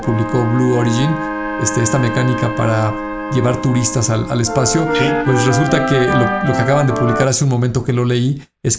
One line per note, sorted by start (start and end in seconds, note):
0.00 4.44 G#3
0.00 4.83 D#4
0.00 4.83 C5
0.00 4.44 G#5
4.44 4.85 A3
4.44 5.24 F5
4.83 5.24 A#3
4.83 5.64 D4
4.83 5.04 A#4
5.06 5.24 G#4
5.24 5.64 B3
5.24 7.05 G4
5.24 5.46 G5
5.48 5.68 F5
5.64 6.04 C4
5.64 6.05 C4
5.64 6.05 E5
6.05 6.44 G3
6.05 6.45 B3
6.05 6.44 D5
6.44 6.84 C3
6.44 6.66 C4
6.44 6.84 E5
6.67 6.86 B3
6.86 7.24 D3
6.86 7.24 A3
6.86 7.24 D5
7.05 7.24 F#4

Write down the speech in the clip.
publicó Blue Origin, este, esta mecánica para llevar turistas al, espacio, pues resulta que lo, que acaban de publicar hace un momento que lo leí es